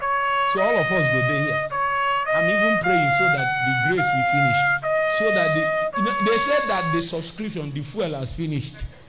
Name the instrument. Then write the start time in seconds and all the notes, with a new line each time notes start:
trumpet
0.00 C#5
0.56 D#5
1.70 C#5
2.25 D#5
2.83 F5
3.37 F#5
3.97 F5
4.82 D#5
5.92 C#5